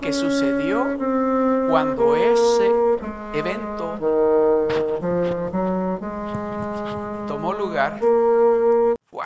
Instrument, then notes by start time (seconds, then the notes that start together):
bassoon
0.00 C#4
0.98 C4
1.97 A#3
3.01 G#3
3.99 D#3
5.00 F3
5.51 F#3
6.00 G#3
8.00 A#3